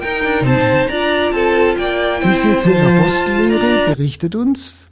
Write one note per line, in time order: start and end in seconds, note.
0.00 0.24 D#4
0.00 0.91 D#4
0.00 0.46 A#4
0.00 0.44 G5
0.24 0.43 D4
0.43 0.87 C4
0.43 0.89 C5
0.43 0.88 A5
0.88 1.32 D4
0.88 2.18 F4
0.88 1.33 D5
0.88 1.31 A#5
1.32 1.75 C4
1.32 1.77 A4
1.32 1.75 A5
1.76 2.21 A#3
1.76 2.20 D5
1.76 2.64 G5
2.18 2.63 C4
2.18 2.61 E4
2.18 3.49 C5
2.63 3.07 F3
2.63 3.94 F4
2.63 3.48 A5
3.08 3.52 F4
3.48 3.94 D4
3.48 3.93 D5
3.48 3.92 A#5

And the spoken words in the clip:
Und diese zwölf Apostellehre berichtet uns